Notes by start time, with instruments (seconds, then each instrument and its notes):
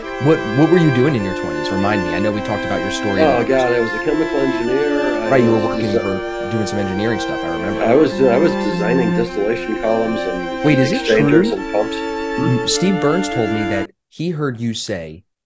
0.00 cello E4, viola G4, violin C5 G5
1.17 cello D4, viola F4, violin A5
2.32 viola C4, cello E4, violin G5
3.47 viola F4, cello F4, violin A5
4.06 cello E4
4.64 cello D4, violin D5
5.22 cello C4
5.80 cello A#3, violin G5
6.93 viola E4, violin C5
7.52 cello A3
8.09 cello G3, viola F4, violin A5
8.69 cello F3
9.26 cello C4, violin G5
9.81 violin D5
10.42 viola E4, violin C5
10.99 violin A#4
11.55 cello C#4, violin A4 A5
12.71 cello D4, viola D4, violin F5
13.30 viola E4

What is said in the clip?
What what were you doing in your twenties? Remind me. I know we talked about your story. Oh God, I was a chemical engineer. I right, you were working desi- for doing some engineering stuff. I remember. I was I was designing distillation columns and wait, is exchangers and pumps. Hmm? Steve Burns told me that he heard you say